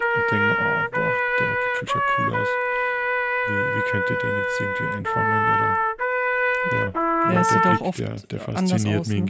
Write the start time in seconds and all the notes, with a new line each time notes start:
0.00 A#4
0.92 B4
1.88 C#5
2.32 B4
5.04 A4
5.99 B4
6.95 E4
7.34 A4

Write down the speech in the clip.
und denke mir, oh, boah, der Gipfel schaut cool aus. Wie, wie könnte ich den jetzt irgendwie einfangen oder ja, ja der Blick, der, der fasziniert aus, mich in ne?